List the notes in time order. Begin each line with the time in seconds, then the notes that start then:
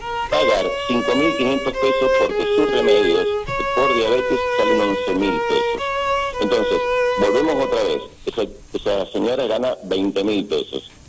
0.00 A#4
0.30 C5
0.57 C#5
1.73 C5
2.29 G#4
3.46 C#5
4.03 B4
5.19 A#4
5.78 C#5
6.33 B4